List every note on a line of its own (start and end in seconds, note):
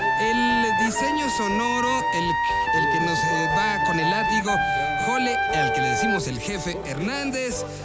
0.00 0.88 A5
0.94 2.66 A#5
2.66 4.42 A5
4.46 6.19 G5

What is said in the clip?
El diseño sonoro, el, el que nos eh, va con el látigo, Jole, al que le decimos el jefe Hernández.